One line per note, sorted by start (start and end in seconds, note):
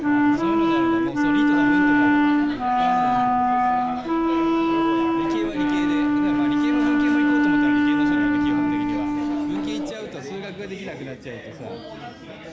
0.00 0.37 D4
0.37 1.10 E4
1.12 2.56 D4
2.56 4.02 B3
4.04 5.51 E4
5.51 9.90 D4